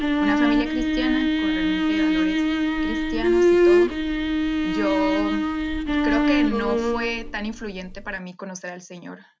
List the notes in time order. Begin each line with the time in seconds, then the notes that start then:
0.00 D4
0.65 D#4
3.22 F4
3.90 D#4
5.86 D4
6.51 A#3